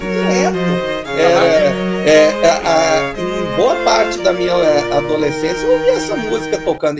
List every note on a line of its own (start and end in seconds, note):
0.00 0.53 F#3
0.00 1.01 F#4
0.00 0.52 A#4
0.00 0.51 C#5
0.52 0.79 F3
0.52 1.04 C5
0.52 1.04 D#5
0.80 1.05 D#3
1.04 1.56 C#3
1.04 1.56 G#4
1.04 2.09 C#5
1.04 1.31 F5
1.32 1.57 F#5
1.56 2.06 F#3
1.56 2.07 A#4
1.56 2.61 D#5
2.06 2.58 G#3
2.06 3.64 G#4
2.06 2.61 C5
2.62 3.14 C#3
2.62 3.14 C#5
2.62 3.14 F5
3.14 3.65 G#3
3.14 4.17 C5
3.14 3.66 D#5
3.65 4.16 A3
3.65 5.21 F4
3.65 4.17 F5
4.16 4.67 A#3
4.16 6.77 A#4
4.16 5.21 D5
4.67 5.19 A#2
5.22 6.78 D#3
5.22 6.78 D#4
5.22 6.78 G5